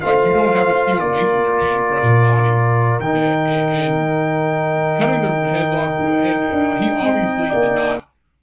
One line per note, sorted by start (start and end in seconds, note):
0.00 1.00 A3
0.00 3.01 F4
0.00 1.01 C5
0.00 0.99 F5
0.99 2.00 A#3
0.99 7.01 A#4
0.99 2.99 D5
2.02 2.99 A#2
2.99 5.99 D#3
2.99 8.00 D#4
2.99 8.00 G5
5.99 6.49 D#4
6.51 7.01 D4
7.01 7.51 C4
7.01 7.49 D#5
7.49 8.00 A#3
7.49 7.99 D5